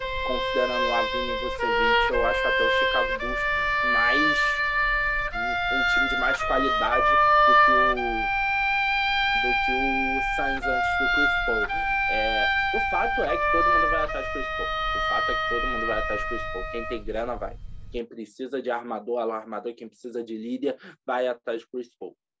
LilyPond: \new Staff \with { instrumentName = "oboe" } { \time 4/4 \tempo 4 = 113 c''2. ais'4 | c''2 d''2~ | d''2 f''2 | dis''4 d''2 g''4~ |
g''1 | f''2 g''2~ | g''4 d''4. dis''4.~ | dis''1 | }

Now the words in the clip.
considerando Lavine e Vucevic, eu acho até o Chicago Bulls mais um time de mais qualidade do que o do que o Sainz antes do Chris Paul. É, o fato é que todo mundo vai atrás do Chris Paul. O fato é que todo mundo vai atrás do Chris Paul. Quem tem grana vai. Quem precisa de armador, alarmador, quem precisa de líder, vai atrás do Chris Paul.